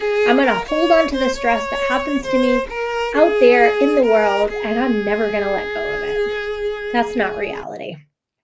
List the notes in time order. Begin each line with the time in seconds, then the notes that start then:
0.00 G#4
0.42 A#4
0.67 C#5
1.13 C5
1.35 C#5
2.22 C5
2.69 A#4
3.14 G#4
4.02 A#4
4.49 G#4